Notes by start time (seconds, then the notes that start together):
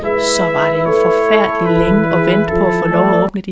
0.00 G#3 E4 B4 E5
0.85 A3 C#5
1.25 A4
1.65 E3 B4
2.09 G#4
2.47 F3 A4
2.87 A3 D5